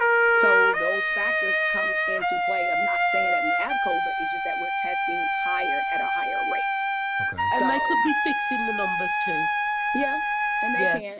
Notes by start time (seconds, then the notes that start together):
0.00 A#4
0.73 D#5
2.21 F5
3.69 G5
7.37 A#5
8.07 G#5